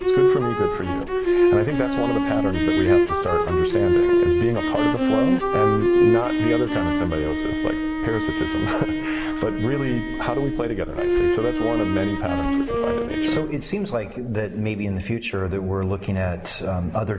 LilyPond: \new Staff \with { instrumentName = "viola" } { \time 4/4 \tempo 4 = 142 fis'4 gis'4 cis'8 fis'8 f'4 | cis'2 dis'8. f'8 g'8 gis'16~ | gis'16 fis'8 f'2 dis'8 d'8 c'16~ | c'8. g'4 f'4 dis'4 d'16~ |
d'8. dis'2.~ dis'16~ | dis'1~ | dis'2 f'4 dis'4~ | dis'4 cis'4 ais4 dis'4 | }